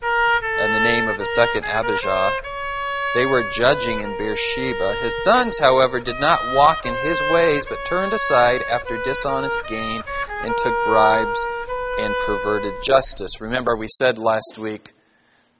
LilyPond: \new Staff \with { instrumentName = "oboe" } { \time 4/4 \tempo 4 = 149 ais'4 a'2 ais'4 | gis'8 ais'8 c''4 cis''2~ | cis''4 b'4 ais'2~ | ais'2. dis''4~ |
dis''4 c''2 cis''4~ | cis''2 b'4 ais'4 | dis''4 cis''8 gis'8 ais'2~ | ais'4 b'2. | }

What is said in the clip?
and the name of his second Abijah. They were judging in Beersheba. His sons, however, did not walk in his ways, but turned aside after dishonest gain and took bribes and perverted justice. Remember, we said last week,